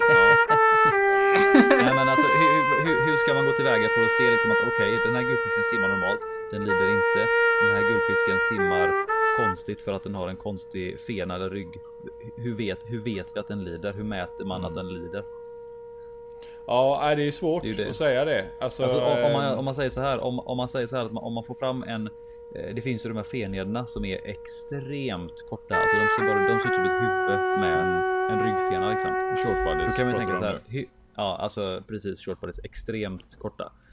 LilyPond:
\new Staff \with { instrumentName = "trumpet" } { \time 4/4 \tempo 4 = 63 ais'8 a'8 g'4 c''4 ais'4~ | ais'2~ ais'8 a'8 ais'4~ | ais'4 g'8 a'8 ais'2~ | ais'1~ |
ais'1~ | ais'1~ | ais'2. a'8 g'8 | fis'1 | }